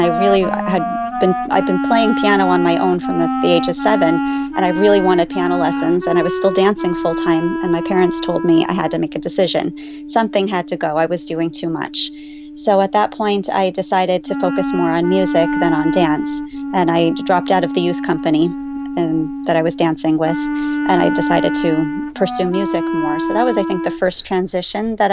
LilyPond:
\new Staff \with { instrumentName = "clarinet" } { \time 4/4 \tempo 4 = 80 ais8 gis8 ais8 b8 cis'2 | c'4 cis'4 dis'4 cis'4 | fis'4 e'2. | d'1~ |
d'2. cis'4 | d'2 cis'2~ | cis'2. d'4~ | d'4. b8 e'2 | }